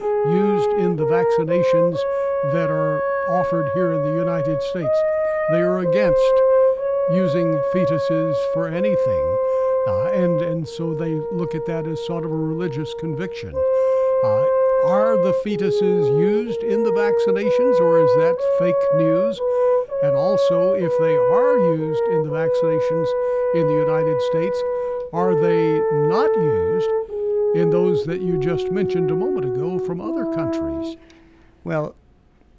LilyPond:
\new Staff \with { instrumentName = "horn" } { \time 4/4 \tempo 4 = 62 gis'4 ais'8 c''8 cis''2~ | cis''4 dis''4 c''4 cis''4~ | cis''4 c''2 ais'4~ | ais'2 c''2 |
gis'4 ais'4 b'4 cis''4 | b'8 cis''4 b'4 ais'8 b'4~ | b'2 a'2 | gis'4 fis'2 e'4 | }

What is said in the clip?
used in the vaccinations that are offered here in the United States. They are against using fetuses for anything. Uh, and, and so they look at that as sort of a religious conviction. Uh, are the fetuses used in the vaccinations or is that fake news? And also, if they are used in the vaccinations in the United States, are they not used in those that you just mentioned a moment ago from other countries? Well,